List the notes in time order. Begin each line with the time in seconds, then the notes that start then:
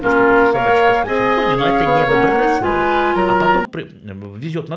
0.00 A#3 C#4 F4 A#4
0.52 A#4 C#5 F5
1.03 C4 G#4 D#5 G#5
1.57 C#4 C#5 F5
1.84 B3
2.06 A#3 C#4 F#5
2.37 D#4
2.60 G#3 F4 B4 G#5
3.14 F#3 A#4 A#5